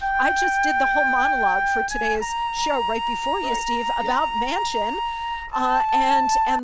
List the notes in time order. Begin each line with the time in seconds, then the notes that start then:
0.00 G5
1.89 G#5
2.20 A#5
5.51 A5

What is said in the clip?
I just did the whole monologue for today's show right before you, Steve, about Manchin Uh, and and